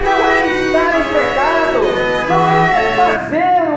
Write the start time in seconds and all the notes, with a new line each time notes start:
0.00 E4 G#4 B4 E5
0.43 D#4 F#4 F#5
0.91 C#4 G#4 C#5 E5
1.12 B3
1.34 A#3 F#4
1.81 B3 B4 D#5
2.27 E3 G#4 E5
2.72 A3 A4 C#5